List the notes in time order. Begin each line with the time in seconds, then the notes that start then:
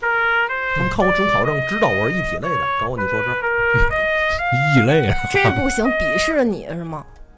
0.02 A#4
0.49 C5
1.00 D5
1.44 D#5
2.42 C#5
2.96 B4
3.42 A#4
3.90 D#5
4.38 F5
4.88 F#5
5.83 D#5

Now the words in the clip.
他们看我准考证，知道我是一体类的，告诉我你坐这儿，异类啊，这不行，鄙视你是吗？